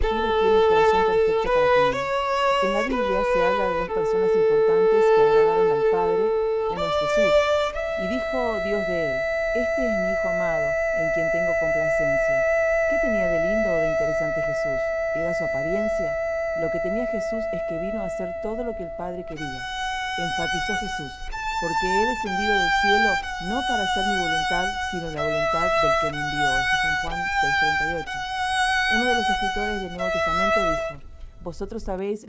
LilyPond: \new Staff \with { instrumentName = "violin" } { \time 4/4 \tempo 4 = 62 a'4. b'8 cis''4 b'4 | a'2. d''4 | e''1~ | e''1~ |
e''1 | fis''2 a''4 g''4 | fis''2 e''4 fis''4 | g''4 fis''2 e''4 | }